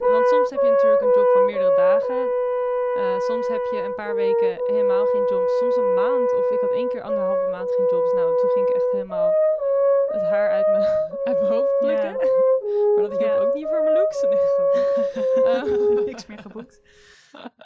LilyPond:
\new Staff \with { instrumentName = "horn" } { \time 4/4 \tempo 4 = 119 b'4 cis''4 b'4 cis''4 | b'1 | ais'4 b'2.~ | b'2 cis''4 b'4~ |
b'2 dis''4 cis''4 | dis''2 cis''2 | c''4 gis'4 cis''4 dis''4 | cis''2 c''4 gis'4 | }